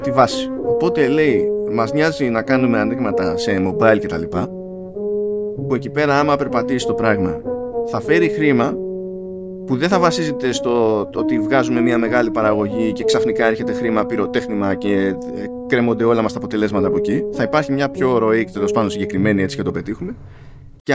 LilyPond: \new Staff \with { instrumentName = "tuba" } { \time 4/4 \tempo 4 = 97 cis'8 c'8 ais4 gis4 cis'4 | c'4 ais4 gis4 fis4 | gis4 cis4 cis'8 b8 ais4 | b8 ais8 gis4 fis2 |
b4 cis'4 dis'4 e'8 dis'8 | cis'8 b8 a4 b2~ | b2. gis4 | cis'4 fis4 gis4 cis4 | }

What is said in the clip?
τη βάση. Οπότε λέει, μας νοιάζει να κάνουμε ανοίγματα σε mobile κτλ που εκεί πέρα άμα περπατήσει το πράγμα θα φέρει χρήμα που δεν θα βασίζεται στο ότι βγάζουμε μια μεγάλη παραγωγή και ξαφνικά έρχεται χρήμα πυροτέχνημα και ε, κρέμονται όλα μας τα αποτελέσματα από εκεί. Θα υπάρχει μια πιο ροή και τέλος πάντων συγκεκριμένη έτσι και το πετύχουμε. Και